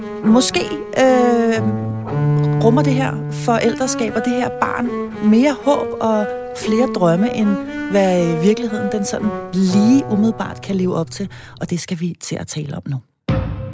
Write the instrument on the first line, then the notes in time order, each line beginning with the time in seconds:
double bass
0.00 G#3
0.29 F#3
0.55 G#3
1.07 A3
1.56 A2
2.10 D3
3.59 D4
3.82 C#4
4.09 B3
4.87 A3
5.13 G#3
5.62 A#3
6.11 B3
6.65 A3
7.15 B3
7.42 C#4
7.66 D4
8.18 A#3
8.67 B3
9.20 F#3
9.70 B2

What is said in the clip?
måske øh, rummer det her forældreskab og det her barn mere håb og flere drømme, end hvad øh, virkeligheden den sådan lige umiddelbart kan leve op til. Og det skal vi til at tale om nu.